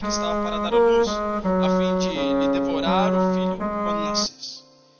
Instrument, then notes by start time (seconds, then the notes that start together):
bassoon
0.02 G#3
0.70 A#3
1.05 G#3
1.43 F#3
2.13 C#3
2.84 F#3
3.59 G#3